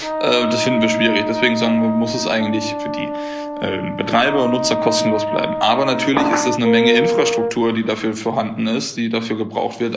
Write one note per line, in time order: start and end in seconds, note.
0.00 2.35 D#4
2.35 4.24 D4
4.24 6.13 D#4
6.15 6.60 D4
6.60 7.55 A#3